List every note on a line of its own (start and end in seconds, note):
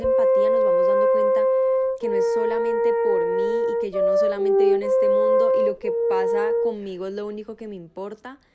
0.00 2.01 C5
2.01 3.90 A#4
3.92 4.36 D5
4.36 4.81 G4
4.81 5.76 C5
5.83 6.77 A#4